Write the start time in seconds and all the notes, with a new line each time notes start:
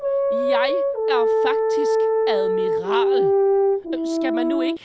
0.00 C#5
0.94 A4
2.84 G4
3.84 E4